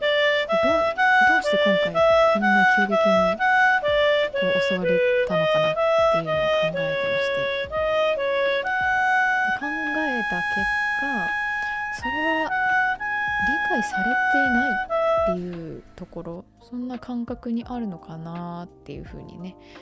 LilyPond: \new Staff \with { instrumentName = "clarinet" } { \time 4/4 \tempo 4 = 125 d''4 e''4 fis''4 d''4 | e''4 fis''4 e''4 fis''4 | d''4 cis''4 b'4 dis''4 | e''4 dis''4 cis''2 |
dis''4 cis''4 fis''2 | gis''1~ | gis''4 ais''4 fis''4 gis''4~ | gis''4 fis''2 e''4 | }